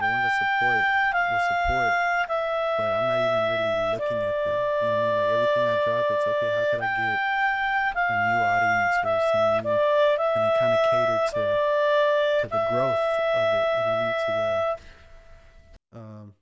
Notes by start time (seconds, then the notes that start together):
0.00 G5
1.12 F5
2.27 E5
3.98 D5
6.80 G5
7.94 F5
9.04 E5
9.64 D5
10.17 E5
11.32 D5
12.50 E5